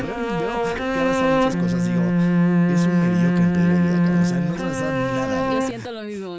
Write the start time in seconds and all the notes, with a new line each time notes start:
0.00 A#3
0.78 C4
1.51 F3
4.58 C4